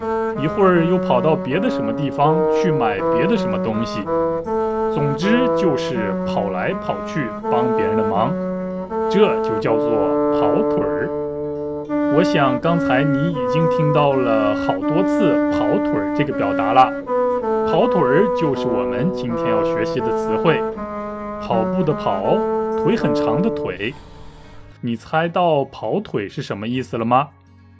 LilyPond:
\new Staff \with { instrumentName = "bassoon" } { \time 4/4 \tempo 4 = 81 a8 gis8 fis4 cis4 dis4 | e8 fis8 gis8 e8 a4 e4 | fis4 gis4 a4 fis4 | a4 d2. |
d'4 cis'4 b4 cis'4 | d'2 cis'4 b8 a8 | b4 b,4 e4 a4 | gis4 fis8 gis8 a4 d4 | }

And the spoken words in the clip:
一会儿又跑到别的什么地方去买别的什么东西。总之就是跑来跑去帮别人的忙，这就叫做跑腿儿。我想刚才你已经听到了好多次“跑腿儿”这个表达了。跑腿儿就是我们今天要学习的词汇，跑步的跑，腿很长的腿。你猜到跑腿是什么意思了吗？